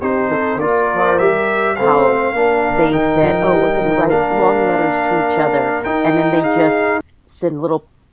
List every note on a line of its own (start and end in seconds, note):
0.00 0.58 C4
0.00 0.60 D#4
0.00 0.29 G4
0.00 0.59 C5
0.29 0.58 A4
0.58 1.17 A#3
0.58 1.19 F4
0.58 1.76 A#4
0.58 1.18 D5
1.18 1.78 G3
1.18 1.77 G4
1.18 1.75 E5
1.75 2.33 A3
1.75 2.35 C4
1.75 2.32 C5
1.75 2.92 F5
2.32 2.91 A#3
2.32 2.92 D4
2.32 6.40 A#4
2.91 3.20 D#3
2.91 4.08 D#4
2.91 4.08 G5
3.21 3.51 F3
3.52 3.81 G3
3.81 4.09 D#3
4.09 5.84 A#3
4.09 5.84 D4
4.09 5.83 F5
5.83 7.01 D#4
5.83 6.42 G5
6.41 7.00 G#4
6.41 7.01 F5